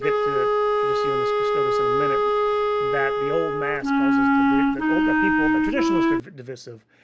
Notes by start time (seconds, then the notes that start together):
0.00 G#4
3.81 C#4
4.77 D#4
5.73 E4